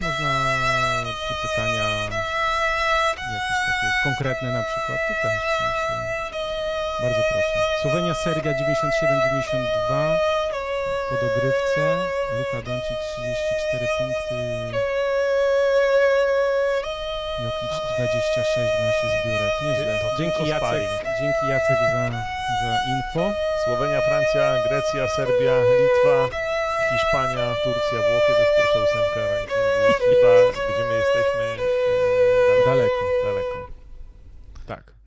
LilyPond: \new Staff \with { instrumentName = "violin" } { \time 4/4 \tempo 4 = 57 e''4 dis''4 e''4 fis''4 | e''2 dis''2 | e''4 dis''4 cis''2 | dis''2 cis''2 |
dis''1 | e''4 fis''4 dis''2 | b'4 e''4 d''2 | cis''8 b'8 cis''4 b'2 | }